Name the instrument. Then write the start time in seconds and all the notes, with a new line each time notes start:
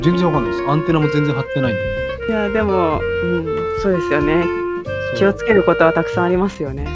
clarinet
0.00 F4
0.97 A#4
1.46 C5
2.18 A#4
2.68 A4
2.97 A#4
3.43 A4
3.90 F4
4.84 C5
5.37 A#4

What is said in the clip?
全然わかんないです。アンテナも全然張ってないんで。いやでも、うん、そうですよね。気をつけることはたくさんありますよね。